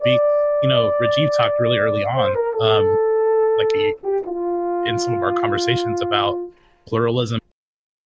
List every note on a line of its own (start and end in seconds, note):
0.00 2.15 D5
2.15 2.35 C5
2.35 2.53 A#4
2.53 3.97 A4
4.03 4.23 G4
4.25 6.51 F4